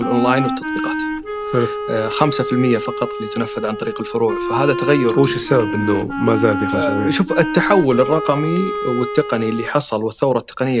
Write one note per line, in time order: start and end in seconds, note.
0.00 0.60 C4
0.60 1.20 D#4
1.22 4.25 G#4
4.25 5.44 F4
5.44 6.04 D#4
6.06 7.26 C#4
7.26 7.86 D#4
7.87 9.69 G#4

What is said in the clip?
الأونلاين والتطبيقات. 5% آه، فقط اللي تنفذ عن طريق الفروع. فهذا تغير. وش السبب إنه ما زال في 5% شوف التحول الرقمي والتقني اللي حصل والثورة التقنية